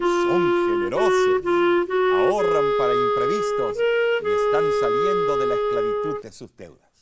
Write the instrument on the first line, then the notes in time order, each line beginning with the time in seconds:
clarinet
0.00 F4
0.93 F#4
1.42 F4
1.86 F#4
2.35 G#4
3.75 A#4
4.22 G#4